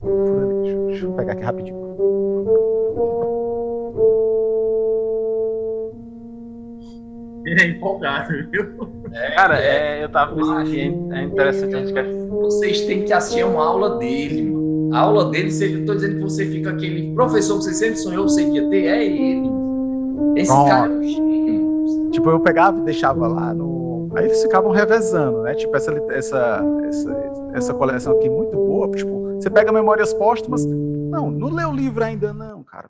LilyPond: \new Staff \with { instrumentName = "tuba" } { \time 4/4 \tempo 4 = 61 g4 fis4 g8 a8 ais4 | a2 ais2~ | ais2~ ais8 dis8 f8 g8~ | g8 gis4 ais4 dis4.~ |
dis4. dis'4 d'4 c'8~ | c'8 d'4 dis'4 e'4 e8~ | e8 a2~ a8 d'8 cis'8 | b8 a8 g4 a4 d4 | }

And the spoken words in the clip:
por ali. Deixa eu pegar aqui rapidinho. É empolgado, viu? É, Cara, é, eu tava pensando aqui, é interessante a gente quer. Vocês têm que assistir uma aula dele, mano. A aula dele, eu tô dizendo que você fica aquele professor que você sempre sonhou que você ia ter, é ele. Esse cara é um gênio. Tipo, eu pegava e deixava lá no. Aí eles ficavam revezando, né? Tipo, essa, essa, essa, essa coleção aqui muito boa. Tipo, você pega Memórias Póstumas. Não, não lê o livro ainda, não, cara.